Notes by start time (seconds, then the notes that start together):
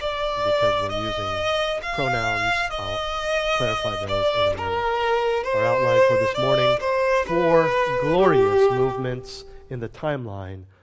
0.00 D5
0.89 D#5
1.82 F5
2.70 D#5
4.08 D5
4.57 A#4
5.43 C5
6.34 D5
6.80 C5
7.26 B4
8.17 G4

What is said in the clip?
because we're using pronouns. I'll clarify those in a minute our outline for this morning four glorious movements in the timeline